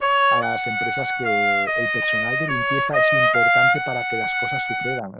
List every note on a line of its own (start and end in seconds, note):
0.01 0.42 C#5
0.42 1.25 F#5
1.25 1.66 F5
1.66 2.48 D#5
2.48 2.90 C#5
2.92 3.33 D#5
3.33 3.75 F5
3.75 4.99 F#5